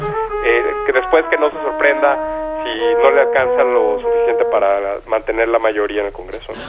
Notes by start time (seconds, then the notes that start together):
0.00 G#4
0.12 A4
0.29 G#4
0.92 F#4
1.22 E4
1.53 D#4
2.78 A#3
3.42 B3
4.01 A#3